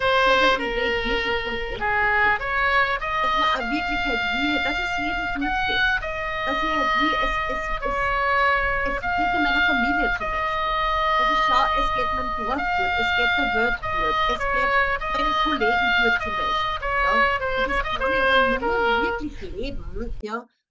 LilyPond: \new Staff \with { instrumentName = "oboe" } { \time 4/4 \tempo 4 = 100 c''4 ais'2 gis'4 | cis''4 dis''4 f''2~ | f''4 fis''4 dis''2~ | dis''4 cis''2 f''4~ |
f''4 dis''2.~ | dis''4 f''2 dis''4 | cis''4 dis''4 f''4 dis''4 | cis''4 c''8 cis''16 dis''16 c''4 ais'4 | }